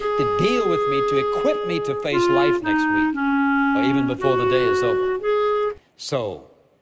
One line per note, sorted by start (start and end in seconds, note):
0.00 2.08 G#4
2.10 2.61 F4
2.61 3.12 D#4
3.12 4.16 C#4
4.18 5.20 F#4
5.20 5.72 G#4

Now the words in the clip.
to deal with me, to equip me to face life next week or even before the day is over. So,